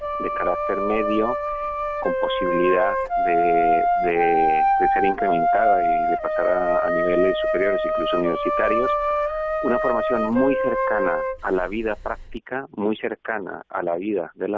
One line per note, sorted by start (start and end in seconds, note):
0.00 2.04 D5
2.04 3.07 C5
3.08 4.12 F5
4.12 5.15 G5
5.16 6.18 F5
6.18 8.23 D#5
8.23 9.26 D5
9.26 10.30 D#5
10.34 11.37 C5